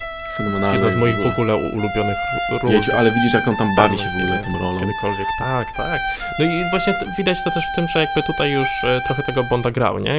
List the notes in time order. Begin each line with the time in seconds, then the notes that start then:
0.00 E5
1.78 F5
2.65 G5
3.51 A5
3.98 G5
4.43 A5
5.73 G5
6.19 F5
7.04 G5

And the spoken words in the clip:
Fenomenalne. Jedna z moich w ogóle, w ogóle ulubionych ról. Jeciu, ale widzisz, jak on tam bawi się w ogóle tą rolą. Kiedykolwiek, tak, tak. No i właśnie widać to też w tym, że jakby tutaj już e, trochę tego Bonda grał, nie?